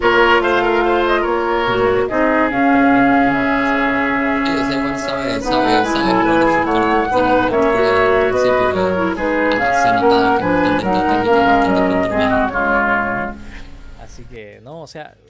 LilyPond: <<
  \new Staff \with { instrumentName = "flute" } { \time 4/4 \tempo 4 = 144 cis''4 f''4. dis''8 cis''4~ | cis''4 dis''4 f''2 | e''1~ | e''4 fis''4 gis''2 |
fis''2 e''2 | dis''4 cis''4 b'4 f''4 | fis''4 gis''4 fis''4 f''4 | dis''2 cis''2 | }
  \new Staff \with { instrumentName = "oboe" } { \time 4/4 ais'4 c''8 ais'8 c''4 ais'4~ | ais'4 gis'2.~ | gis'1~ | gis'4 b'4. a'8 b'8 gis'8 |
cis''4 b'4 cis''2 | b'4 ais'4 gis'2 | ais'4 b'4 ais'2~ | ais'4 gis'8 fis'8 f'2 | }
  \new Staff \with { instrumentName = "clarinet" } { \time 4/4 f'1 | fis'4 dis'4 cis'2~ | cis'1~ | cis'4 dis'4 e'2~ |
e'4 dis'4 cis'8 fis'4.~ | fis'4. e'8 dis'4 cis'4~ | cis'4 d'4 dis'4 cis'4~ | cis'4 c'4 gis2 | }
  \new Staff \with { instrumentName = "bassoon" } { \time 4/4 ais4 a2 ais4~ | ais4 c'4 cis'2 | cis1 | cis'4 b8 a8 gis8 fis8 e4 |
a4 b4 ais2 | b4 fis4 gis4 cis'4 | ais4 f4 fis8 gis8 ais8 gis8 | fis4 gis4 cis2 | }
>>